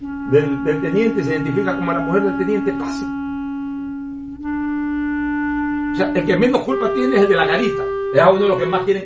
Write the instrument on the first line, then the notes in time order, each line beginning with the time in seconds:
clarinet
0.00 C#4
4.40 D4
6.67 G4
8.31 F#4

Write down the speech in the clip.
del, del teniente, se identifica como la mujer del teniente, pase. O sea, el que menos culpa tiene es el de la garita. Es a uno de los que más quieren